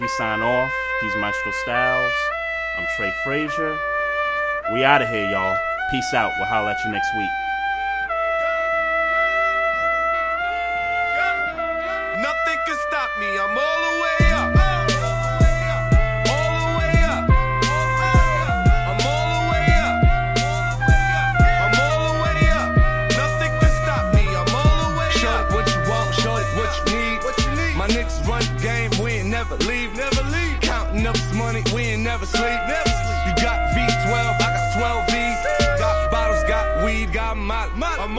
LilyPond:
\new Staff \with { instrumentName = "trumpet" } { \time 4/4 \tempo 4 = 52 c''4. d''8 e''4 d''4 | e''4 fis''4 g''4 e''4~ | e''4 f''4 e''4 d''4~ | d''4 e''2 c''4 |
f''2 g''8 f''8 dis''4~ | dis''4 d''2. | g''1 | f''2. dis''4 | }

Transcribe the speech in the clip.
we sign off, he's Maestro Styles. I'm Trey Frazier. We out of here, y'all. Peace out. We'll holler at you next week. Nothing can stop me. I'm all the way up. 12 V's. Got bottles, got weed, got molly. I'm